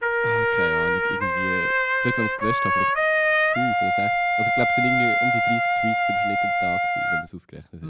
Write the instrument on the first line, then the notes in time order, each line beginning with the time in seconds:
trumpet
0.01 A#4
1.20 C5
2.39 C#5
2.95 D#5
3.54 F5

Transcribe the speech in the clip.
Ah, keine Ahnung, irgendwie. Dort, als ich es gelöscht habe, vielleicht fünf oder sechs. Also ich glaube, es sind irgendwie um die 30 Tweets im Schnitt im Tag, gewesen, wenn man es ausgerechnet hat.